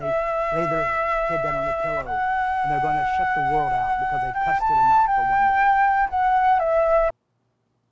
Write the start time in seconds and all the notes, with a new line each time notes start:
0.00 E5
2.05 F#5
4.34 G5
4.59 A5
5.07 G5
6.09 F#5
6.59 E5